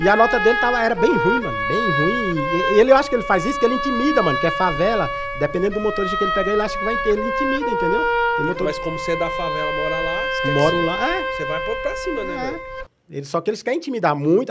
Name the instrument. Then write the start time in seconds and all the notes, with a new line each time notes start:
oboe
0.00 G#4
0.96 A#4
1.41 C#5
2.35 C5
2.86 C#5
5.71 D#5
6.66 C#5
7.15 C5
7.60 A#4
8.55 C5